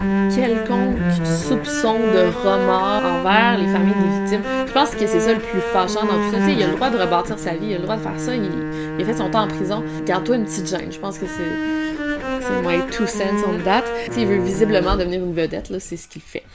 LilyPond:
\new Staff \with { instrumentName = "cello" } { \time 4/4 \tempo 4 = 128 g4 a8 g8 f8 e8 d8 d'8 | a4 b4 c'4 g4~ | g4. c'8 ais8 a4 ais8~ | ais8 gis4 g8 dis8 ais4 dis8~ |
dis1~ | dis1 | dis'4. d'8 c'8 b8 c'8 ais8 | gis4 ais4 ais,4 dis4 | }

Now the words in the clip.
quelconque soupçon de remords envers les familles des victimes. Je pense que c'est ça le plus fâchant dans tout ça. Tu il a le droit de rebâtir sa vie, il a le droit de faire ça, il, a fait son temps en prison. Garde-toi une petite gêne. Je pense que c'est c'est my two cents on that. T'sais, il veut visiblement devenir une vedette, là, c'est ce qu'il fait.